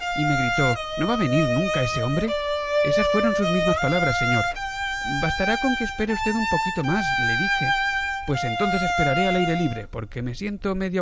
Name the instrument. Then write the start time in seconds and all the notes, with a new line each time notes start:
violin
0.00 F5
0.75 D#5
2.28 D5
3.41 D#5
3.77 F5
4.55 G5
6.07 A5
6.83 G5
8.33 F5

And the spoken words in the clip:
y me gritó ¿No va a venir nunca ese hombre? Esas fueron sus mismas palabras, señor. Bastará con que espere usted un poquito más, le dije. Pues entonces esperaré al aire libre, porque me siento medio